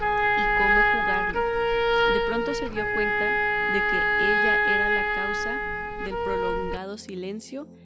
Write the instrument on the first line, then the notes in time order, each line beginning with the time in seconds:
oboe
0.00 G#4
1.34 A#4
2.75 G#4
6.10 A#4